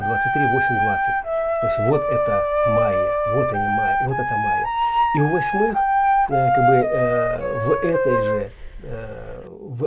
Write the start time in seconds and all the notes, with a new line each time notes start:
0.00 G5
1.23 E5
1.91 D5
3.53 G5
4.10 G#5
4.64 A#5
5.17 G#5
5.73 G5
6.30 F5
6.82 D#5
7.39 C#5
7.92 C5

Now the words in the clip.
23, 8, 20. То есть вот это майя, вот они майя, вот это майя. И у восьмых как бы э, в этой же э, в